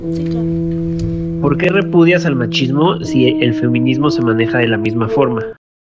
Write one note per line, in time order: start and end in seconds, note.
0.00 3.00 E3
3.03 4.03 D#4
4.04 5.04 E4
5.05 5.53 A3